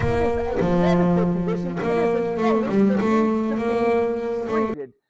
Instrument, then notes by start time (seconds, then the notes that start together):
double bass
0.00 A#3
0.59 F3
1.82 A#3
2.37 A3
2.69 G3
3.00 A3
3.58 A#3
4.48 A3